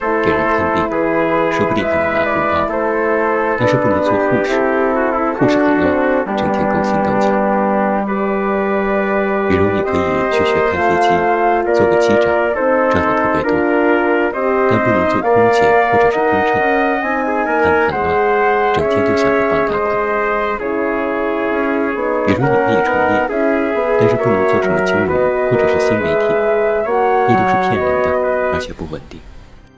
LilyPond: <<
  \new Staff \with { instrumentName = "flute" } { \time 4/4 \tempo 4 = 67 c''4 b'4 e''8 d''8 c''4 | b'4 a'2 g'4~ | g'4 d''2 dis''4 | f''4 d''4 c''4 ais'4 |
dis''4 f''4 fis''4 gis''4 | fis''4 e''4 dis''4 cis''4~ | cis''4 fis''4 e''2 | dis''4 e''4 fis''4 dis''4 | }
  \new Staff \with { instrumentName = "trumpet" } { \time 4/4 a'4 gis'4 b'4 a'4~ | a'8 g'4 fis'16 e'16 fis'4 d'4~ | d'4 b'2 c''4~ | c''4 ais'4 a'4 ais'4 |
c''4 d''4 dis''4~ dis''16 gis'16 ais'8 | c''4 cis''4 c''4 gis'4~ | gis'4 ais'4 gis'4 cis''8 ais'8 | b'2 cis''4. b'8 | }
  \new Staff \with { instrumentName = "horn" } { \time 4/4 e'1 | d'4 e'4 d'8 c'8 b4~ | b4 g'2. | f'2 dis'4 f'4 |
g'8 dis'8 ais'2 dis'4 | gis'2. e'4~ | e'8 dis'8 cis'8 dis'8 e'8 gis'8 fis'4~ | fis'4 gis'4 fis'2 | }
  \new Staff \with { instrumentName = "bassoon" } { \time 4/4 a4 e4 gis4 a4 | b4 c'4 d'4 g4~ | g2. c'8 ais8 | a4 ais4 c'4 d'4 |
c'4 ais4 dis'8 cis'8 c'8 ais8 | gis4 cis'4 gis4 cis4 | cis'8 b8 ais8 b8 cis'8 b8 ais8 fis8 | b8 ais8 gis4 ais8 fis8 b4 | }
>>